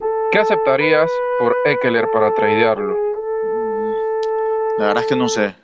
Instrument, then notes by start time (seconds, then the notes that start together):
horn
0.00 A4
0.79 B4
1.95 A4
2.76 G#4
3.14 A4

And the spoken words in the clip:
¿qué aceptarías por Eckler para tradearlo? Mm, La verdad es que no sé.